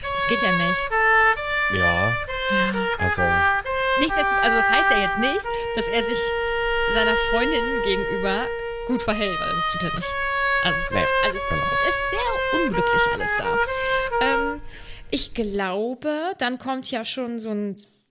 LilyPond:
\new Staff \with { instrumentName = "oboe" } { \time 4/4 \tempo 4 = 132 cis''2 a'4 d''4~ | d''4 c''4 ais'8 gis'8 g'4 | c''4 g'2. | ais'1~ |
ais'1 | dis''2 cis''2 | c''4 cis''2 c''4 | ais'4 gis'8 ais'8 c''4 ais'4 | }